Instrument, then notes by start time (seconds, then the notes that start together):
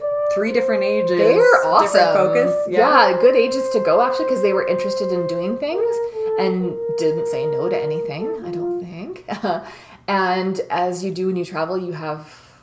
horn
0.00 D5
0.46 C5
1.83 D5
2.72 C5
5.71 A#4
6.12 A4
6.60 A#4
8.18 A4
8.42 F4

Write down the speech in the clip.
three different ages? They're awesome. Different focus. Yeah. good ages to go actually because they were interested in doing things and didn't say no to anything. I don't think. and as you do when you travel, you have